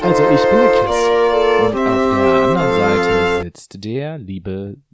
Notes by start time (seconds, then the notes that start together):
0.00 D#4 F4 A4 C5
0.87 A#3 A#4 D5
1.31 A4
1.71 C4 G4 E5
2.57 F3 A4 F5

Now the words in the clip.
Also, ich bin der Chris. Und auf der anderen Seite sitzt der liebe,